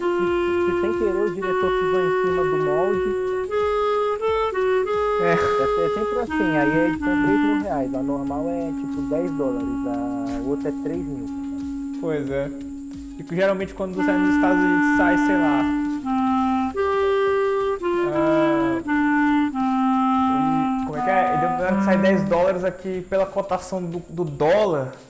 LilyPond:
\new Staff \with { instrumentName = "clarinet" } { \time 4/4 \tempo 4 = 86 f'2 fis'2~ | fis'4 gis'4 a'8 fis'8 gis'4~ | gis'4 dis'4 d'4 cis'4~ | cis'1~ |
cis'1 | d'2. c'4 | g'4. f'8 e'4 d'4 | c'2 b4 g4 | }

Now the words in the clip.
Que, que, sem querer o diretor pisou em cima do molde. É. é. é. sempre assim, aí a edição é 3 mil reais, a normal é tipo 10 dólares, a outra é 3 mil. Pois é. E geralmente quando sai nos Estados Unidos sai, sei lá. Uh, e como é que é? Demora que sai 10 dólares aqui pela cotação do, do dólar.